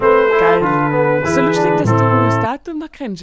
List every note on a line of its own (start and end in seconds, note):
0.00 0.61 A3
0.00 0.28 C4
0.00 0.30 B4
0.00 0.63 C5
0.30 0.61 E4
0.30 1.23 A4
0.61 1.22 D3
0.61 0.91 F4
0.61 1.85 B4
0.91 1.22 B3
1.23 1.83 E3
1.23 1.54 E4
1.23 1.84 G#4
1.54 1.85 D4
1.83 2.45 A2
1.83 2.46 C4
1.83 2.46 E4
1.83 2.46 A4